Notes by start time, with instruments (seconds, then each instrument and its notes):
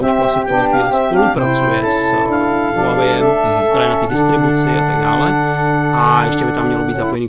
0.00 tuba C4, saxophone C4, flute G4, clarinet E5
0.44 tuba B3, saxophone D4, clarinet G5
0.71 clarinet F5
0.89 saxophone C4, tuba C4, clarinet E5
1.13 saxophone D4, clarinet F5
1.34 tuba C3, saxophone E4, flute C5, clarinet G5
1.81 tuba C#4, flute A4, clarinet A5
2.27 tuba D4, clarinet F5
2.72 tuba F3, saxophone D4
2.95 tuba G3
3.17 tuba A3, clarinet E5
3.65 saxophone C#4
4.07 tuba D3, saxophone D4, clarinet F#5
6.25 tuba D4
6.92 tuba C#4, saxophone E4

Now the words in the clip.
už vlastně v tuhle chvíli spolupracuje s eh, Huawei, hmm. právě na té distribuci a tak dále. A ještě by tam mělo být zapojený